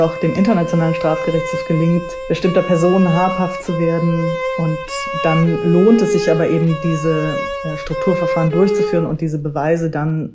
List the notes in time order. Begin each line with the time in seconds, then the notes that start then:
0.00 C5
2.42 C#5
3.66 C5
4.87 C#5
5.45 G#4
6.68 C#5
7.90 C5
8.49 G#4